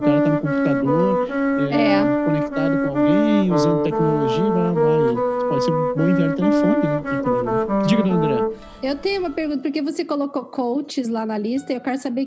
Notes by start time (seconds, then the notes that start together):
0.00 D4
0.43 C#4
0.84 B3
1.27 C#4
1.70 D4
2.50 C#4
2.93 D4
3.48 D3
3.89 A3
4.74 A#3
5.13 B3
5.95 C#4
6.40 D4
7.03 C#4
7.23 B3
7.44 A3
7.67 G3
8.08 A3